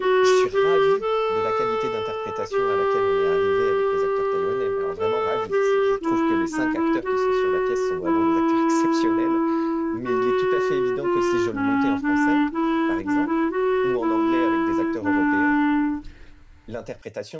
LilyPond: \new Staff \with { instrumentName = "clarinet" } { \time 4/4 \tempo 4 = 120 fis'4 g'4 a'2~ | a'4 g'2.~ | g'2 a'4 g'4 | e'4 dis'8 e'8 fis'2 |
e'1 | fis'2 f'4 cis'4 | d'4 e'4 d'8 e'8 fis'4 | e'2 d'2 | }